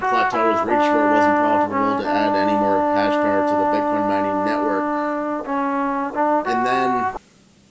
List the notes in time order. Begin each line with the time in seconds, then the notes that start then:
0.01 F#4
0.33 E4
0.69 D4
1.70 C#4
2.03 D4
5.45 C#4
6.14 D4
6.45 F#4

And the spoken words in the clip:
plateau was reached where it wasn't profitable to add any more hash power to the Bitcoin mining network. And then